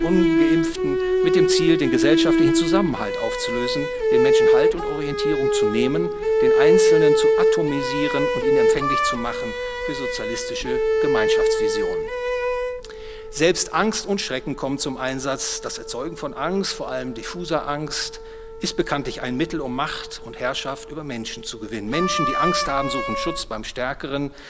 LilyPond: \new Staff \with { instrumentName = "viola" } { \time 4/4 \tempo 4 = 82 e'4 fis'4. e'4. | b'4. a'4 gis'4.~ | gis'8 a'2 b'4 a'8 | d''8 b'2 a'4.~ |
a'8 b'4 a'2~ a'8~ | a'1~ | a'1~ | a'2 d''4 cis''4 | }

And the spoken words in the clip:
Ungeimpften, mit dem Ziel, den gesellschaftlichen Zusammenhalt aufzulösen, den Menschen Halt und Orientierung zu nehmen, den Einzelnen zu atomisieren und ihn empfänglich zu machen für sozialistische Gemeinschaftsvisionen. Selbst Angst und Schrecken kommen zum Einsatz. Das Erzeugen von Angst, vor allem diffuser Angst, ist bekanntlich ein Mittel, um Macht und Herrschaft über Menschen zu gewinnen. Menschen, die Angst haben, suchen Schutz beim Stärkeren,